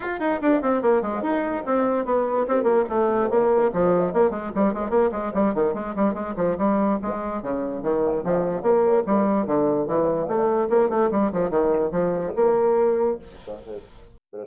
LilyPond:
\new Staff \with { instrumentName = "bassoon" } { \time 4/4 \tempo 4 = 146 f'8 dis'8 d'8 c'8 ais8 gis8 dis'4 | c'4 b4 c'8 ais8 a4 | ais4 f4 ais8 gis8 g8 gis8 | ais8 gis8 g8 dis8 gis8 g8 gis8 f8 |
g4 gis4 cis4 dis4 | f4 ais4 g4 d4 | e4 a4 ais8 a8 g8 f8 | dis4 f4 ais2 | }